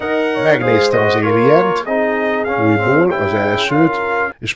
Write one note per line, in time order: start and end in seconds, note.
0.00 0.61 D#4
0.00 0.60 A#4
0.00 0.29 D#5
0.00 0.60 F#5
0.33 0.61 C#5
0.60 1.24 G#3
0.60 0.92 G#4
0.60 1.23 C5
0.60 0.91 F5
0.92 1.23 F#4
0.92 1.22 D#5
1.22 1.86 A#3
1.22 1.85 F4
1.22 1.83 A#4
1.22 1.84 C#5
1.83 2.46 C4
1.83 2.47 D#4
1.83 3.07 G#4
1.83 2.44 D#5
2.44 4.32 C#4
2.44 2.77 C#4
2.44 3.06 F5
2.77 3.08 C4
3.07 3.68 E4
3.07 3.38 G4
3.07 3.71 G5
3.40 3.71 G#4
3.68 4.30 F4
3.68 4.32 A#4
3.68 4.32 F5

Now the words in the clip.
Megnéztem az Alien-t, újból, az elsőt, és